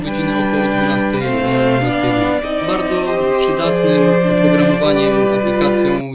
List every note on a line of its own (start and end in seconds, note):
0.00 1.22 G3
0.00 1.20 D4
0.00 1.20 G5
0.07 1.23 B4
1.20 1.81 A3
1.20 1.80 C4
1.20 1.83 C5
1.20 2.40 F5
1.80 2.41 B3
1.80 2.40 D4
1.88 3.05 D5
2.43 3.63 C4
2.43 3.02 D#4
2.43 3.62 D#5
3.05 3.60 G4
3.05 4.80 C5
3.60 4.83 F3
3.60 4.20 G#4
3.60 6.01 D5
4.22 4.81 D4
4.80 6.01 G3
4.80 5.41 G4
4.80 6.00 B4
5.42 6.01 F4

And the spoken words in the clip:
godziny około 12, 12 e, w nocy. Bardzo przydatnym oprogramowaniem, aplikacją